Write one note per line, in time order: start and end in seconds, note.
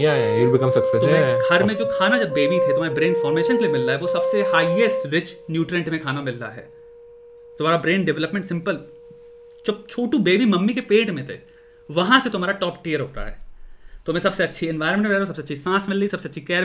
0.00 0.56 A#4
0.56 1.69 C5
1.71 2.28 C#5
2.28 2.85 C5
2.86 3.99 A#4
4.00 5.11 C5
5.11 13.03 A#4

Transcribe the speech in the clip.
Yeah, yeah. You'll become successful. तुम्हें घर में जो खाना जब बेबी थे तुम्हें ब्रेन फॉर्मेशन के लिए मिल रहा है वो सबसे हाईएस्ट रिच न्यूट्रिएंट में खाना मिल रहा है तुम्हारा ब्रेन डेवलपमेंट सिंपल जब छोटू बेबी मम्मी के पेट में थे वहाँ से तुम्हारा टॉप टीयर हो रहा है। तुम्हें सबसे अच्छी एनवायरमेंट मिल रहा है सबसे अच्छी सांस मिल रही सबसे अच्छी केयर